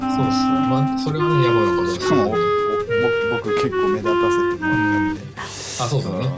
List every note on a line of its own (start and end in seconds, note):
0.00 1.14 C4
1.16 1.98 F4
1.98 2.27 F#4
2.28 2.85 G#4
2.86 3.44 A#4
3.44 3.68 G#4
3.68 3.97 F#4
4.02 4.57 F4
4.57 5.15 D#4